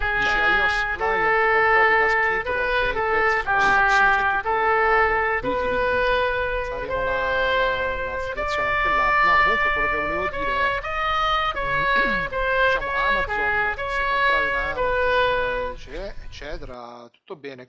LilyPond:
\new Staff \with { instrumentName = "oboe" } { \time 4/4 \tempo 4 = 122 gis'2 a'2~ | a'4 b'4 a'4 g'4~ | g'4 a'2 b'4~ | b'2 c''2~ |
c''4 d''2.~ | d''4 cis''4 dis''4. cis''8~ | cis''4 c''4 cis''4 gis'4 | cis''2 b'2 | }